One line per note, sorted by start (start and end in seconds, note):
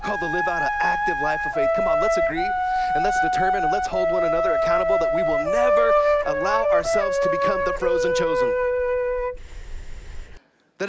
0.00 1.53 G#5
1.53 2.31 E5
2.34 3.90 F#5
3.90 5.45 E5
5.45 6.23 D5
6.23 6.62 C#5
6.62 6.81 D5
6.83 7.00 E5
7.00 7.78 C#5
7.80 9.36 B4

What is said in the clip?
called to live out an active life of faith. Come on, let's agree and let's determine and let's hold one another accountable that we will never allow ourselves to become the frozen chosen that